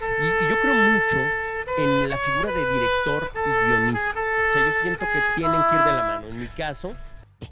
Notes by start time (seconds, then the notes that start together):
0.00 A4
1.66 B4
2.09 C#5
2.46 B4
3.34 A4
3.93 G#4
4.15 A4
4.99 G#4
5.41 E4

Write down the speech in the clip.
Y, y yo creo mucho en la figura de director y guionista. O sea, yo siento que tienen que ir de la mano. En mi caso, pues